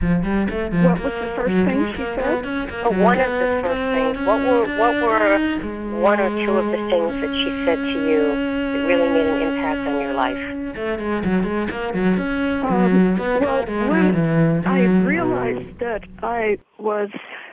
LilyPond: \new Staff \with { instrumentName = "cello" } { \time 4/4 \tempo 4 = 123 f8 g8 a8 f8 ais4 fis8 gis8 | ais8 b8 cis'8 ais8 fis8 b4 c'8~ | c'8 cis'4 d'4 dis'4 gis8~ | gis2~ gis8 cis'4.~ |
cis'1~ | cis'2 a8 gis8 fis8 gis8 | ais8 fis8 cis'4 fis4 b8 ais8 | gis8 fis8 e4 fis4 b,4 | }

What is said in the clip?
What was the first thing she said? Oh, one of the first things. What were what were one or two of the things that she said to you that really made an impact on your life? Um, well, when I realized that I was